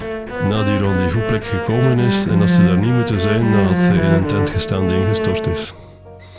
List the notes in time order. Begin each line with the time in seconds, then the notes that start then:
0.00 A3
0.29 B3
0.55 C4
0.85 B3
1.14 A3
1.42 A#3
1.71 A3
1.97 G3
2.26 F3
2.84 A#3
3.14 A3
3.41 G3
3.68 F3
3.95 E3
4.22 D3
4.52 A3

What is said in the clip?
na die rendezvousplek gekomen is. En als ze daar niet moeten zijn, dan had ze in een tent gestaan die ingestort is.